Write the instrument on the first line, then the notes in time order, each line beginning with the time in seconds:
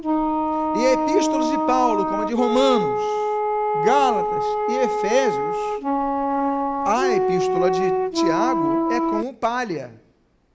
saxophone
0.00 D#4
2.33 G#4
5.78 C#4
6.94 F#4
8.09 E4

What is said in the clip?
e epístolas de Paulo, como a de Romanos, Gálatas e Efésios, a epístola de Tiago é como palha.